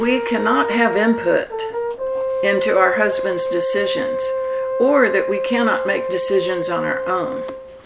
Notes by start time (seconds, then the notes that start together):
0.00 A#4
1.50 A4
1.72 A#4
1.98 C5